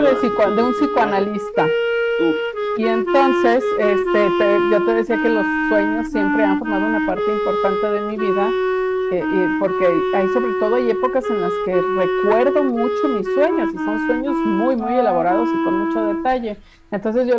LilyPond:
\new Staff \with { instrumentName = "clarinet" } { \time 4/4 \tempo 4 = 118 gis'2. ais'4~ | ais'4 gis'8 fis'8 f'4 gis'8 fis'8 | f'2 dis'2 | d'4 dis'4 gis'2 |
fis'2 dis'4 fis'4~ | fis'2 gis'4 fis'4~ | fis'4 gis'4 fis'8 e'8 dis'4 | e'4 b4 e'2 | }